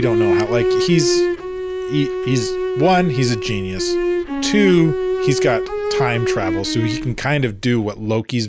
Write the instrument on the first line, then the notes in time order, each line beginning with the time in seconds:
viola
0.00 F4
0.46 F#4
0.88 F4
1.39 F#4
3.77 F4
4.27 C#4
4.73 F#4
5.67 G#4
6.15 F#4
6.40 E4
6.63 D#4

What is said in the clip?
don't know how like he's he, he's one, he's a genius. Two, he's got time travel so he can kind of do what Loki's